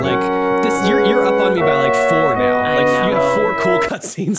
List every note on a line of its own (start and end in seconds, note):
0.00 0.80 F#3
0.00 1.56 C#4
0.00 0.80 A#4
0.00 1.56 F#5
0.80 1.57 G#3
0.80 1.59 B4
1.56 2.35 A#3
1.56 3.11 F#4
1.56 2.37 C#5
1.56 2.34 E5
2.34 3.12 B3
2.34 3.54 B4
2.34 3.12 D#5
3.11 3.89 C#4
3.11 3.89 E4
3.11 3.89 E5
3.55 3.89 A#4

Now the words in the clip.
Like this, you're you're up on me by like four now. I like you have four cool cutscenes.